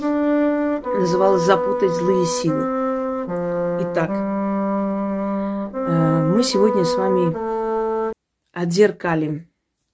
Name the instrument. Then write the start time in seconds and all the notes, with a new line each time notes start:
bassoon
0.00 D4
0.83 B3
2.45 C4
3.27 F3
4.07 G3
5.72 C4
6.50 B3
7.32 A3